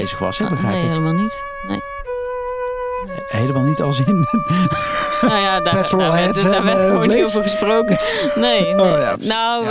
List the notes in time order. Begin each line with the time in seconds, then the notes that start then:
0.00 C#5
2.04 B4
3.06 C#5
4.05 D5
7.11 D#5
8.14 D5